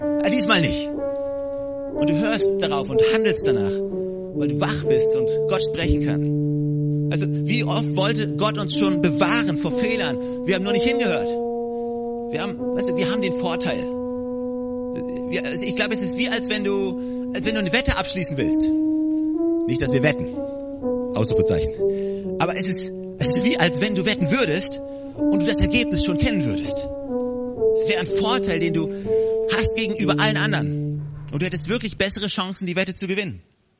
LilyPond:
\new Staff \with { instrumentName = "tuba" } { \time 4/4 \tempo 4 = 62 d'4 cis'4 d'8 g8 a8 g8 | fis8 d8 a4 d2~ | d4 d'4 b4 ais4~ | ais4 b2.~ |
b2 cis'4 dis'4 | e'8 b8 cis'8 b8 a8 g8 fis4 | b4 cis'4 d'4. cis'8 | b8 a8 g4 a4 d4 | }